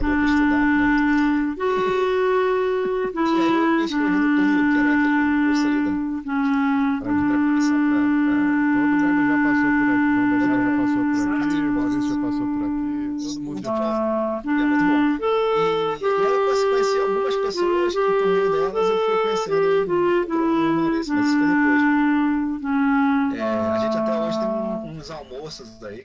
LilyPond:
\new Staff \with { instrumentName = "clarinet" } { \time 4/4 \tempo 4 = 77 d'2 fis'2 | e'4 d'2. | cis'4 d'2.~ | d'1~ |
d'4. a4 d'4 a'8~ | a'8 g'2 f'8 g'4 | a'4 g'8 f'8 e'4 d'4~ | d'4 cis'4 a2 | }